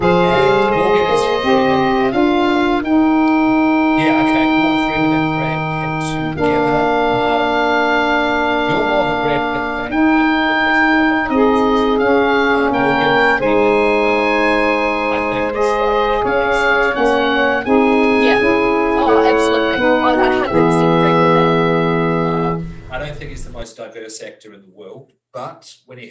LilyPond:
<<
  \new Staff \with { instrumentName = "oboe" } { \time 4/4 \tempo 4 = 85 f''4 dis''2 f''4 | g''1~ | g''4 f''2.~ | f''2 g''2 |
dis''4 f''4 g''4 gis''4~ | gis''2 dis''4 f''4 | fis''4 gis''2 fis''4~ | fis''4 e''2. | }
  \new Staff \with { instrumentName = "saxophone" } { \time 4/4 c''2. ais'4~ | ais'1~ | ais'1~ | ais'1 |
gis'2 ais'4 c''4~ | c''2. cis''4~ | cis''4 gis'2 cis''4 | b'8 fis'8 gis'2. | }
  \new Staff \with { instrumentName = "saxophone" } { \time 4/4 gis'2 g'4 f'4 | dis'1~ | dis'4 d'2.~ | d'2 dis'2~ |
dis'4 cis'2 dis'4~ | dis'2 gis'2 | cis'4 dis'4 e'2 | dis'4 b2. | }
  \new Staff \with { instrumentName = "tuba" } { \time 4/4 f8 g8 gis8 ais8 c'4 d'4 | dis'2. dis4~ | dis4 ais2.~ | ais2 dis'2 |
c'4 cis'4 ais4 gis4~ | gis2. cis'4 | ais4 c'4 cis'4 a4 | b4 e2. | }
>>